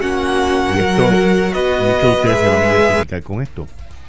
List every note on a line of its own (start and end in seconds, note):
0.00 0.78 A#3
0.00 0.76 C#4
0.00 0.75 F#4
0.00 1.53 F#5
0.75 1.54 F#3
0.75 2.28 F#4
0.75 1.51 A#4
1.53 2.29 B3
1.53 3.03 B4
1.53 2.27 D#5
2.27 3.03 G#3
2.27 3.03 G#4
2.27 3.03 E5